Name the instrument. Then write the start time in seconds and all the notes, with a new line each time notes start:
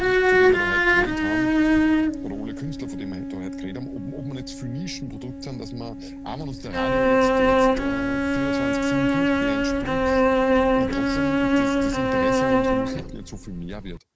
cello
0.00 F#4
0.53 F4
1.04 D#4
2.08 C#4
6.73 C4
7.77 C#4
9.86 C4
10.90 C#4
11.92 C4